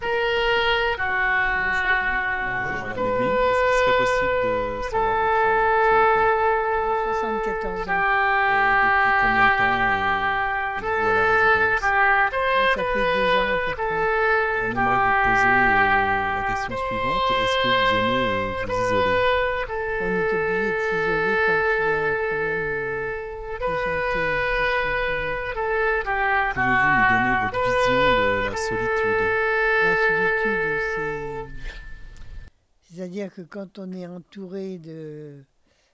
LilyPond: \new Staff \with { instrumentName = "oboe" } { \time 4/4 \tempo 4 = 61 ais'4 fis'2 b'4~ | b'4 a'2. | g'2. a'4 | g'8 c''8 b'4 a'4 g'4~ |
g'4 c''2 b'4 | a'1 | b'2 a'8 g'8 fis'4 | b'4 a'2. | }